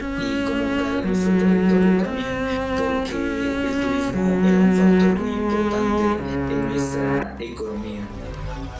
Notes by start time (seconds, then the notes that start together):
0.00 C#4
1.03 F#3
2.04 C4
3.11 C#4
4.13 F#3
5.16 G#3
6.19 C#3